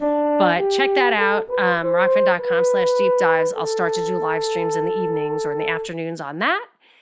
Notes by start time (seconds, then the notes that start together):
0.00 D4
0.56 G4
1.17 A4
1.49 B4
1.81 C5
2.38 B4
3.54 A4